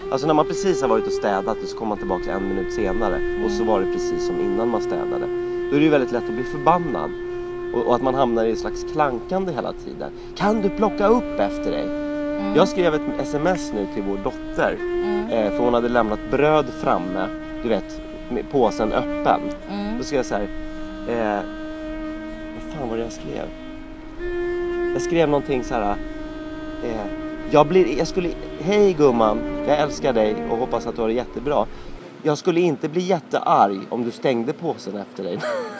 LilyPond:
\new Staff \with { instrumentName = "viola" } { \time 4/4 \tempo 4 = 62 g'2 f'2~ | f'1~ | f'2~ f'8. d'4~ d'16~ | d'2~ d'8. dis'8 f'8 d'16~ |
d'16 dis'2. d'8.~ | d'16 dis'2.~ dis'8.~ | dis'4 f'4 dis'2~ | dis'2 d'4 ais4 | }